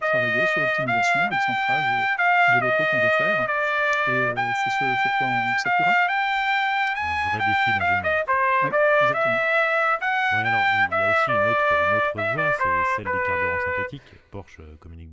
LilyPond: \new Staff \with { instrumentName = "trumpet" } { \time 4/4 \tempo 4 = 138 dis''2 f''4 g''4~ | g''4 f''4 dis''2 | d''2 g''2~ | g''4 f''4 g''2 |
gis''4 g''4 f''8 dis''8 c''4 | d''4 e''2 fis''4 | g''4 e''4 d''2 | e''8 d''8 c''4 b'2 | }